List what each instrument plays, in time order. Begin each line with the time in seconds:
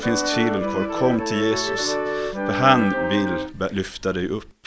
0.00 bassoon B3, clarinet D4, oboe F#4, flute D5
0.30 bassoon A3
0.59 bassoon G3, clarinet E4, oboe B4
0.88 bassoon E3, oboe A4
1.03 oboe G4
1.17 bassoon A3, oboe A4, flute C#5
1.46 bassoon A2, clarinet F#4
1.63 clarinet G4
1.75 bassoon D3, clarinet F#4, flute D5
2.31 bassoon G3, clarinet D4, oboe G4, flute B4
2.90 bassoon C3, clarinet D#4, flute C5